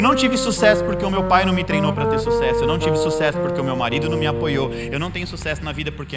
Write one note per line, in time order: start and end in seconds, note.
0.00 0.55 C4
0.56 1.11 F3
1.12 1.67 F#3
1.68 1.95 G3
1.95 2.22 A3
2.24 2.79 A#3
2.79 3.32 D#3
3.32 3.87 F3
3.87 4.97 A#2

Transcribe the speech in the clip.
não tive sucesso porque o meu pai não me treinou para ter sucesso, eu não tive sucesso porque o meu marido não me apoiou, eu não tenho sucesso na vida porque